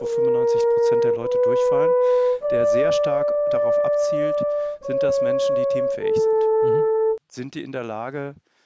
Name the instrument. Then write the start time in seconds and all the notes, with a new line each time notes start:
horn
0.00 A#4
1.21 B4
2.41 D5
4.82 C#5
6.00 A4